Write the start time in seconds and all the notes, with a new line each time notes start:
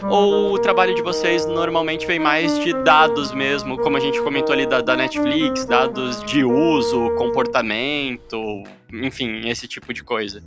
0.00 G3
0.28 D#3
0.53 A#3
1.06 D#3
2.16 D#4
2.40 D4
2.70 C4
2.97 A#3
3.19 G#3
3.76 A#3
4.31 D#3
4.85 D#4
5.13 D4
5.39 C4
5.67 A#3
5.91 G#3
6.47 A#3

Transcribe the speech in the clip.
Ou o trabalho de vocês normalmente vem mais de dados mesmo, como a gente comentou ali da, da Netflix, dados de uso, comportamento, enfim, esse tipo de coisa.